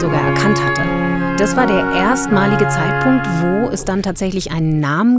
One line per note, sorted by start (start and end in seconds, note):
0.00 0.80 C#3
0.00 0.75 F4
0.06 1.55 G#4
0.06 1.18 C#5
0.80 1.53 F3
0.80 3.80 C#4
1.18 1.55 C5
1.53 2.28 F#3
1.53 2.30 F#4
1.53 2.27 A#4
2.27 3.78 C#3
2.27 3.80 F4
2.27 3.77 G#4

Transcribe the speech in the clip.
sogar erkannt hatte. Das war der erstmalige Zeitpunkt, wo es dann tatsächlich einen Namen